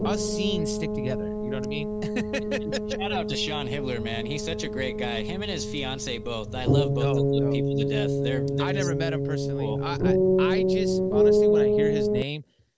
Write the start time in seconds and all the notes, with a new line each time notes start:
0.00 G#3
6.67 C#3
10.02 F#3
11.11 G#3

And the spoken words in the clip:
Us scenes stick together. You know what I mean? Shout out to Sean Hibbeler, man. He's such a great guy. Him and his fiance both. I love both the dope. people to death. They're, they're I never met him personally. cool. I, I I just honestly when I hear his name,